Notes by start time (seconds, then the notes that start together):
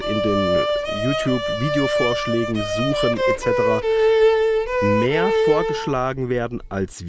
0.00 D5
0.85 D#5
1.26 D5
2.55 D#5
2.94 D5
3.16 C5
3.41 B4
3.81 A4
4.66 B4
5.09 A4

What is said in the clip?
in den YouTube-Videovorschlägen, Suchen etc. mehr vorgeschlagen werden als